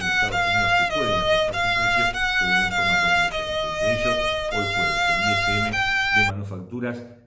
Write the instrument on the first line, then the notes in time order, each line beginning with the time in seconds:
violin
0.00 F#5
0.32 F5
0.89 D#5
1.53 F5
2.13 F#5
2.71 F5
3.31 D#5
4.51 F5
5.72 G5